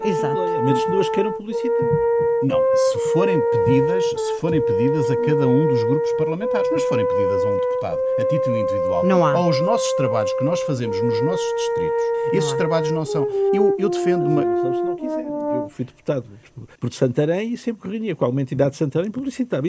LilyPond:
\new Staff \with { instrumentName = "horn" } { \time 4/4 \tempo 4 = 122 a'2. ais'4~ | ais'4 c''4 ais'2~ | ais'8 a'8 ais'2.~ | ais'4 b'2. |
c''1~ | c''2 ais'2~ | ais'2~ ais'8 gis'8 g'4 | f'2~ f'8 dis'8 d'4 | }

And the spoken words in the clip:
Exato. A menos que duas queiram publicitar. Não, se forem pedidas, se forem pedidas a cada um dos grupos parlamentares, mas se forem pedidas a um deputado a título individual, Não há. ou os nossos trabalhos que nós fazemos nos nossos distritos, esses trabalhos não são. Eu, eu defendo uma. Não são se não quiserem. Eu fui deputado por Santarém e sempre reunia com alguma entidade de Santarém e publicitava.